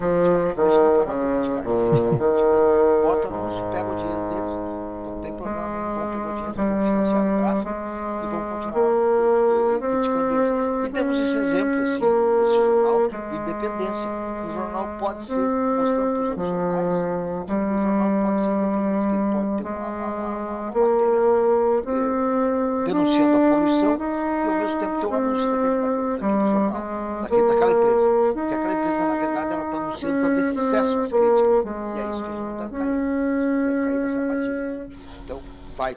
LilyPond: \new Staff \with { instrumentName = "bassoon" } { \time 4/4 \tempo 4 = 55 f8 dis8 cis8 ais,8 dis4 gis,4~ | gis,4 gis4 g4 gis4 | ais4 c'4 cis'4 ais4 | gis2 c'4 f4 |
g2 gis4 ais4 | c'4 d'4 dis'4 c'4 | g8 gis8 ais4 dis'4. cis'8 | c'8 ais8 gis4 cis'2 | }